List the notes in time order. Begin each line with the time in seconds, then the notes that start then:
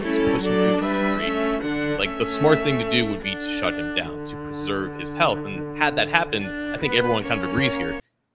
0.00 A3 C#4 E4 A4
0.22 G3
0.38 F#3 D4 A4 D5
0.79 G3 B4 E5
1.18 A3 C#4 A4
1.60 D3 D4 F#5
2.00 A3 C#4 E5
3.21 D4 F#5
4.05 D3
6.41 D4
6.80 B3 B4
7.21 A#3 C#4 C#5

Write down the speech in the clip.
He was pushing through this injury like the smart thing to do would be to shut him down to preserve his health. And had that happened, I think everyone kind of agrees here.